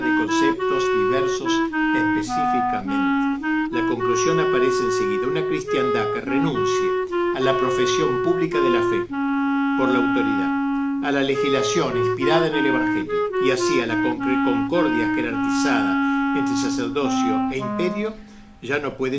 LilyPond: \new Staff \with { instrumentName = "clarinet" } { \time 4/4 \tempo 4 = 106 dis'8 e'8 fis'4. e'8 dis'4 | b4 cis'4 dis'8 e'8 fis'4~ | fis'2 gis'4 cis'8 fis'8~ | fis'8 f'8 fis'2 f'4 |
cis'1 | gis'4 fis'8 f'8 dis'4 gis'8 fis'8 | f'8 dis'8 cis'4 dis'4 cis'4~ | cis'2 c'4 gis4 | }